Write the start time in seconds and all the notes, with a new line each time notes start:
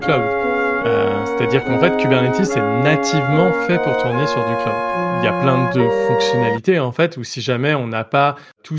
0.00 C#4 G#4 F5
0.42 B3
0.81 A#3 A#4 F#5
1.62 C4 D#4 G#4
2.44 C#4 F5
3.28 A#3 A#4
3.68 D#4 C5 F#5
4.10 F4 C#5 G#5
4.93 F3
5.74 G3 A#3 A#5